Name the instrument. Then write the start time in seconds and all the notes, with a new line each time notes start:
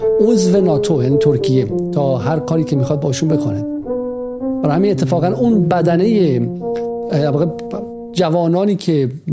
tuba
0.00 A3
0.55 G#3
1.10 A3
1.39 G3
1.70 F3
2.19 B3
2.74 C#4
3.27 D4
3.85 B3
4.39 C4
4.92 C3
5.51 F3
6.60 A#3